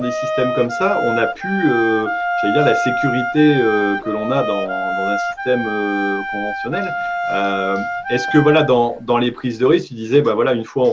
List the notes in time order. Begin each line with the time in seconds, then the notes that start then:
0.00 D#5
0.67 F5
1.39 G5
2.04 F5
3.35 G5
4.02 D#5
4.67 F5
5.36 G5
6.70 F5
8.03 G5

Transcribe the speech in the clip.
des systèmes comme ça, on a pu, euh, j'allais dire, la sécurité euh, que l'on a dans, un système conventionnel. Est-ce que, voilà, dans, les prises de risque, tu disais, bah, voilà, une fois on